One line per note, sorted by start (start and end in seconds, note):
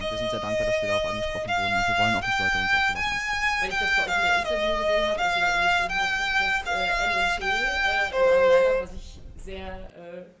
0.00 1.47 D#5
1.47 2.21 F5
2.21 2.95 G5
2.95 3.69 G#5
3.70 4.07 G5
4.07 4.44 F5
4.44 5.17 D#5
5.17 5.89 F5
5.89 6.63 G5
6.65 7.39 F5
7.40 8.11 G5
8.11 8.86 C5